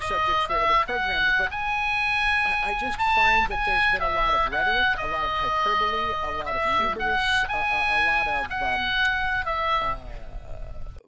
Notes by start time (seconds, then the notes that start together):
0.00 D#5
0.48 E5
0.87 F#5
1.50 G#5
2.98 A5
3.50 G#5
3.99 E5
4.51 F#5
4.97 D#5
6.45 E5
6.99 F#5
7.48 G#5
8.49 F#5
9.45 E5